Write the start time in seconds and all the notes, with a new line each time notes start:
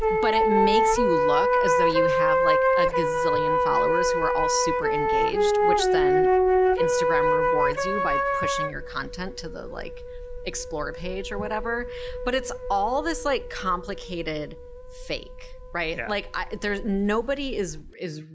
0.00 A4
0.95 B4
1.93 C5
2.92 B4
4.82 A4
5.33 G#4
5.78 F#4
6.77 B4
7.76 C#5
8.70 B4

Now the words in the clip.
but it makes you look as though you have like a gazillion followers who are all super engaged, which then Instagram rewards you by pushing your content to the like explore page or whatever. But it's all this like complicated fake, right? Yeah. Like I, there's nobody is is